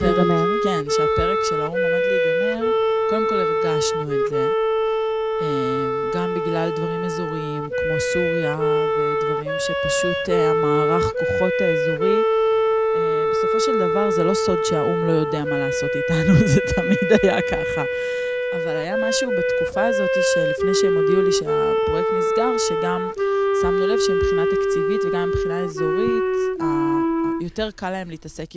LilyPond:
\new Staff \with { instrumentName = "clarinet" } { \time 4/4 \tempo 4 = 70 gis'4 a'4 b'4 a'4~ | a'8. gis'16 a'2.~ | a'4 b'4 a'4 cis''4 | a'4 b'4 a'2~ |
a'2 b'2~ | b'2 c''8 b'8 c''4 | g'4 a'2 g'4~ | g'2 fis'4 e'4 | }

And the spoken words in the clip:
פרק- להיגמר. כן, שהפרק של האו"ם עמד להיגמר, קודם כל הרגשנו את זה. אה, גם בגלל דברים אזוריים, כמו סוריה, ודברים שפשוט אה, המערך כוחות האזורי, אה, בסופו של דבר זה לא סוד שהאו"ם לא יודע מה לעשות איתנו, זה תמיד היה ככה. אבל היה משהו בתקופה הזאת, שלפני שהם הודיעו לי שהפרויקט נסגר, שגם שמנו לב שמבחינה תקציבית וגם מבחינה אזורית, ה- יותר קל להם להתעסק